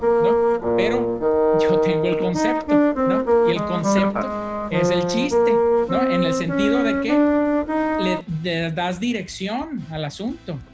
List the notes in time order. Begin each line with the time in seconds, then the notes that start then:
0.00 A#3
0.61 A#2
1.20 D#3
2.33 D#4
2.67 D4
2.94 C4
3.25 A#3
3.53 G#3
3.82 G3
4.13 G#3
4.71 F3
5.29 A#3
5.87 C4
6.47 C#4
7.06 D4
7.67 D#4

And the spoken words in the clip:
¿no? Pero yo tengo el concepto, ¿no? Y el concepto es el chiste, ¿no? En el sentido de que le, le das dirección al asunto.